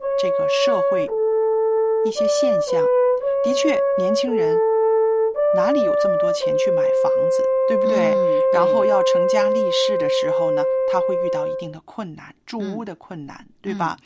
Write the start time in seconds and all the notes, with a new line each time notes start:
0.00 C#5
1.08 A4
2.15 D5
2.67 B4
3.20 C#5
4.27 A4
5.35 D5
6.41 C5